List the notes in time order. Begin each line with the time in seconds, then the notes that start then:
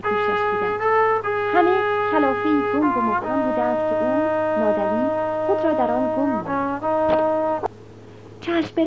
0.03 G#4
0.80 A4
1.23 G#4
2.82 F4
3.23 D#4
6.46 C#4
6.81 D#4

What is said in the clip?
دوشش بودند. همه کلافه گنگ و مبهم بودند که او نادلی خود را در آن گم می یافت چشم